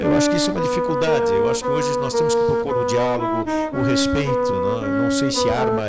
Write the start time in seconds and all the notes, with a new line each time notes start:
0.02 D4
0.55 B3
1.05 A#3
1.61 B3
2.11 A#3
2.66 B3
3.17 E4
3.45 D#4
3.71 C#4
4.24 B3
4.80 C#4
5.33 B3
5.55 A3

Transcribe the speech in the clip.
eu acho que isso é uma dificuldade. Eu acho que hoje nós temos que procurar o diálogo, o respeito. Não? Eu não sei se arma